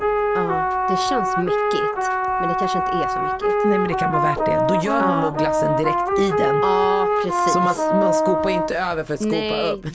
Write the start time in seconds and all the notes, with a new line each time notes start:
0.00 G#4
0.48 F#4
1.46 G#4
1.96 F#4
3.41 G#4
3.91 F#4
4.12 F4
4.39 D#4
4.85 C#4
5.35 D#4
5.84 F4
6.07 G4
6.30 G#4
7.28 F4
7.76 D#4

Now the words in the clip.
Ja, det känns mäckigt. Men det kanske inte är så mäckigt. nej men det kan vara värt det. Då gör hon Ja. nog glassen direkt i den. Ja, precis. Så man, man skopar inte över för att skopa Nej, upp.